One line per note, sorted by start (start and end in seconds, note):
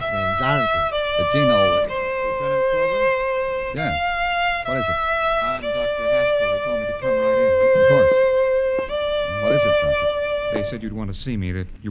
0.00 0.91 E5
0.91 1.85 D5
1.89 3.76 C5
3.76 4.64 F5
4.64 5.58 E5
5.62 7.01 D5
7.01 8.88 C5
8.88 10.76 D5